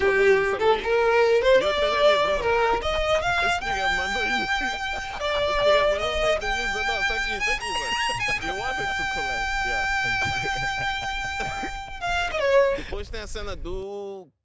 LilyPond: \new Staff \with { instrumentName = "violin" } { \time 4/4 \tempo 4 = 150 g'4. a'8 ais'4. c''8 | d''2 ais'4 dis''4 | f''4 g''2.~ | g''4 d''2 dis''4 |
g''2~ g''8 gis''8 ais''4~ | ais''8 gis''8 g''2.~ | g''1~ | g''2 f''8. dis''16 cis''4 | }